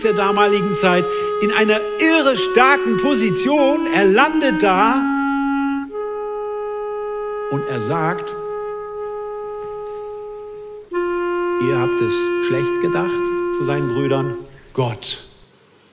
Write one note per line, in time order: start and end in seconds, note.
0.00 2.33 G#4
2.33 3.50 F#4
3.53 4.12 E4
4.13 4.72 D#4
4.73 5.86 C#4
5.86 10.85 G#4
10.91 14.44 F4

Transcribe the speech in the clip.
der damaligen Zeit, in einer irre starken Position. Er landet da und er sagt, ihr habt es schlecht gedacht zu seinen Brüdern, Gott,